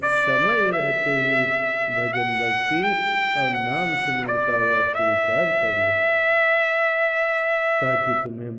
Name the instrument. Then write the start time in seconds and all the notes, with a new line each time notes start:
trumpet
0.02 D5
0.72 E5
2.13 F#5
2.83 G5
3.54 F#5
4.27 D5
4.94 E5